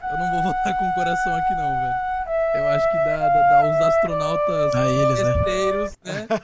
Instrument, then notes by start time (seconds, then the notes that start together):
flute
0.00 F#5
2.26 E5
3.19 F5
3.62 E5
4.08 D5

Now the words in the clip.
Eu não vou votar com o coração aqui, não, velho. Eu acho que dá, dá, dá os astronautas Dá eles, né? festeiros, né?